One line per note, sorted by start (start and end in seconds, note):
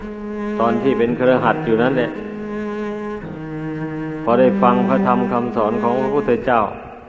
0.00 1.07 G#3
1.09 2.14 D#3
2.14 3.21 G#3
3.22 4.29 D#3
4.29 5.34 G3
5.34 6.41 G#3